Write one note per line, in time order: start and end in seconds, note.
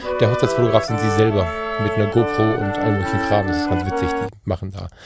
0.00 0.42 B3
0.00 0.41 F#4
0.00 0.65 B4
0.00 0.44 D5
0.41 0.85 E3
0.41 0.84 G4
0.41 0.87 E5
0.65 0.86 C#5
0.86 1.27 D3
0.86 2.55 A4
0.86 1.29 D5
0.86 1.29 F#5
1.27 2.12 A3
1.27 2.15 C#5
1.27 2.12 E5
2.12 2.58 D3
2.12 2.59 D5
2.12 2.98 F#5
2.55 2.98 D4
2.55 2.99 D4
2.55 3.65 A4
2.99 3.41 C#4
2.99 3.43 E4
2.99 3.43 G5
3.41 3.83 D4
3.41 3.85 D4
3.41 4.29 F#5
3.65 3.84 B4
3.84 4.29 A#3
3.84 4.29 C#4
3.84 4.27 C#5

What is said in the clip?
Der Hochzeitsfotograf sind sie selber mit einer GoPro und allem möglichen Kram. Das ist ganz witzig. Die machen da.